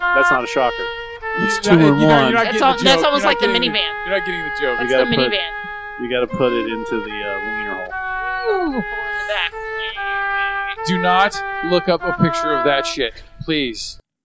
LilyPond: \new Staff \with { instrumentName = "oboe" } { \time 4/4 \tempo 4 = 148 f'4 ais'2 a'4 | ais'2 gis'8 ais'8 c''4 | ais'4 gis'2.~ | gis'2.~ gis'8 c''8~ |
c''8 ais'4 gis'2 fis'8~ | fis'4. gis'2 a'8~ | a'8 g'2 a'4. | g'4. f'8 e'2 | }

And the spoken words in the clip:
That's not a shocker. It's You're two not- in you're not- one. You're not That's, all, the joke. that's almost like the getting minivan. You're not getting the joke. That's gotta the put- minivan. You got to put it into the uh, wiener hole. Four in the back. Do not look up a picture of that shit, please.